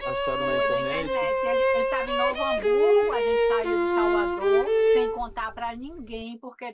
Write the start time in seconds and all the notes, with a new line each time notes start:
0.00 C#5
1.05 C5
2.07 C#5
2.34 D#5
2.62 G#4
3.12 A#4
3.64 F4
4.40 G4
4.66 A4